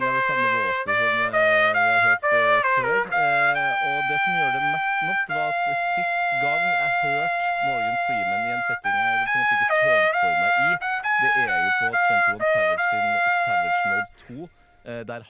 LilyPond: \new Staff \with { instrumentName = "trumpet" } { \time 4/4 \tempo 4 = 136 c''2 d''4 dis''4 | f''4 d''4 c''8 ais'8 f''4 | g''1 | f''1~ |
f''1 | g''4 gis''4 dis''4 f''4~ | f''8 fis''8 gis''4 fis''4 f''4 | dis''4 f''2. | }